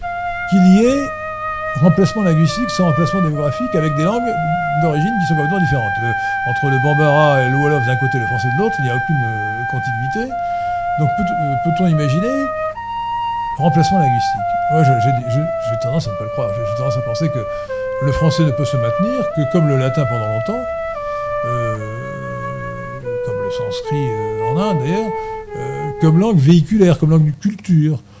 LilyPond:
\new Staff \with { instrumentName = "flute" } { \time 4/4 \tempo 4 = 73 f''4 dis''2 d''4 | dis''4 f''4 g''2~ | g''1~ | g''8 f''2 dis''4 ais''8~ |
ais''8 g''4 f''4 e''4 d''8~ | d''4. c''4 d''4 e''8~ | e''4. d''4 cis''4. | b'4 a'2 gis'4 | }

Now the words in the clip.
qu'il y ait remplacement linguistique sans remplacement démographique avec des langues d'origine qui sont complètement différentes. entre le bambara et le wolof d'un côté et le français de l'autre, il n'y a aucune euh, contiguïté. Donc euh, peut-on imaginer remplacement linguistique? Moi, j'ai tendance à ne pas le croire. J'ai tendance à penser que le français ne peut se maintenir que comme le latin pendant longtemps, euh, comme le sanskrit euh, en Inde d'ailleurs, euh, comme langue véhiculaire, comme langue de culture,